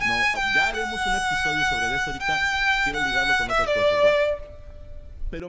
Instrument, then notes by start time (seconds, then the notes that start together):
violin
0.00 G#5
0.35 G5
0.74 F#5
2.20 G5
2.93 F#5
3.49 E5
3.66 D5